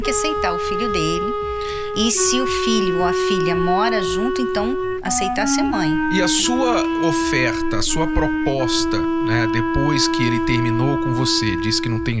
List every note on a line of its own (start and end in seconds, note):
0.01 2.14 G#4
2.14 5.00 F#4
5.03 5.36 B3
5.36 5.71 C#4
5.71 6.41 D#4
6.41 7.84 E4
7.86 8.56 D#4
8.56 12.13 E4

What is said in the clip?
que aceitar o filho dele. E se o filho ou a filha mora junto, então aceitar ser mãe. E a sua oferta, a sua proposta, né, depois que ele terminou com você, disse que não tem